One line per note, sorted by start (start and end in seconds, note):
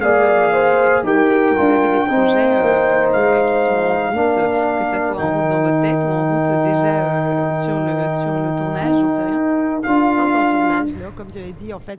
0.00 1.02 A#3
0.00 1.04 G#4
0.00 0.53 D5
0.00 1.03 F5
0.53 1.04 C5
1.02 1.54 D#4
1.02 1.55 G4
1.02 2.09 A#4
1.02 3.12 G5
1.55 2.09 D4
1.55 2.07 F4
2.08 2.61 C4
2.08 4.13 D#4
2.08 4.15 C5
2.61 3.13 A#3
3.12 4.15 G#3
3.12 5.17 F5
4.13 5.18 A#3
4.13 5.17 D4
4.13 10.88 A#4
5.17 8.80 D#3
5.17 9.83 D#4
5.17 9.82 G5
8.80 9.83 D#4
9.82 10.90 D4
9.82 10.87 F4
9.82 10.86 F5